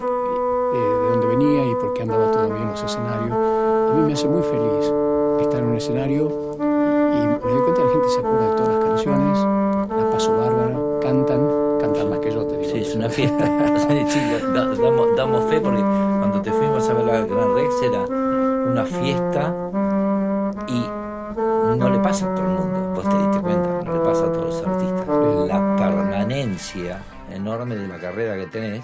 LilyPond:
\new Staff \with { instrumentName = "bassoon" } { \time 4/4 \tempo 4 = 73 b2~ b8 a8 gis4 | a4 d2. | d'4 b4 a4 g4 | a4 d2. |
d'4. c'8 ais8 a8 g4 | a4 b4 c'4 f4 | g4 gis4 a8 g8 fis4 | g8 f8 e4 fis8 d8 g4 | }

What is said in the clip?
eh, de dónde venía y por qué andaba todavía en los escenarios. A mí me hace muy feliz estar en un escenario y, y me doy cuenta que la gente se acuerda de todas las canciones, la paso bárbara, cantan, cantan más que yo, te digo. Sí, es una fiesta. Sí, da- damos, damos fe porque cuando te fuimos a ver la Gran Rex era una fiesta y no le pasa a todo el mundo, vos te diste cuenta, no le pasa a todos los artistas. Sí. La permanencia enorme de la carrera que tenés